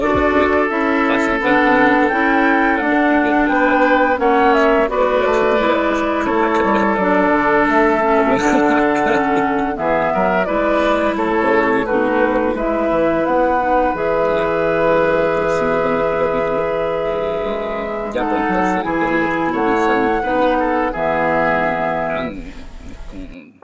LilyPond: <<
  \new Staff \with { instrumentName = "flute" } { \time 4/4 \tempo 4 = 86 d''4 e''4 fis''4 g''4 | fis''4 g''4 fis''8 e''8 d''4~ | d''4 cis''4 d''4 e''4 | fis''2 e''4 d''4 |
cis''4 b'4 e''4 fis''4 | e''1~ | e''2 fis''4 gis''4 | fis''2 e''2 | }
  \new Staff \with { instrumentName = "oboe" } { \time 4/4 a'1~ | a'4 b'4 cis''4 b'4~ | b'4 a'2.~ | a'2 gis'8 ais'8 b'4 |
a'4 fis'4 b'2~ | b'1~ | b'2 a'4 gis'4 | cis''4 b'8 a'8 gis'2 | }
  \new Staff \with { instrumentName = "clarinet" } { \time 4/4 fis'4 e'4 d'4 e'4 | d'2 cis'4 fis'4 | e'2 d'4. cis'8 | d'4 cis'4 b4 e'4~ |
e'4 dis'4 e'4. dis'8 | gis'1~ | gis'2 dis'4 e'4~ | e'4 dis'4 b2 | }
  \new Staff \with { instrumentName = "bassoon" } { \time 4/4 d'4 cis'4 b4 cis'4 | d'4 b4 ais4 b8 a8 | gis4 a8 g8 fis8 d8 a4 | d2 e8 fis8 gis4 |
a2 gis8 e8 b4 | e1~ | e4 gis4. fis8 e4 | a4 b4 e2 | }
>>